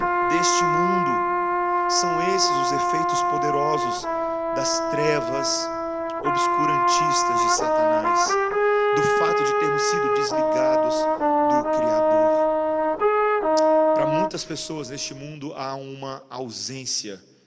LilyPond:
\new Staff \with { instrumentName = "trombone" } { \time 4/4 \tempo 4 = 134 f'1~ | f'1~ | f'4 e'2.~ | e'2 f'2~ |
f'4 dis'4 f'8 g'8 gis'4~ | gis'2. dis'4~ | dis'4 d'4 dis'2~ | dis'4 gis'4 dis'2 | }